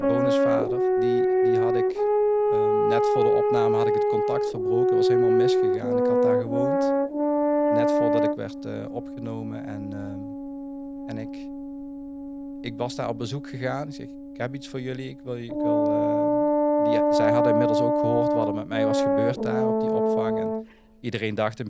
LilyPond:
\new Staff \with { instrumentName = "horn" } { \time 4/4 \tempo 4 = 93 cis'4 fis'2 gis'4~ | gis'2. fis'4~ | fis'4 b4 cis'4 d'4~ | d'4 cis'2.~ |
cis'1~ | cis'1 | d'1~ | d'4 cis'4 a2 | }